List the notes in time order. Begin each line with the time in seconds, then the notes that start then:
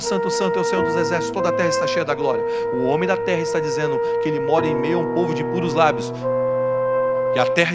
0.03 A#4
1.36 C5
2.07 A#4
6.21 C5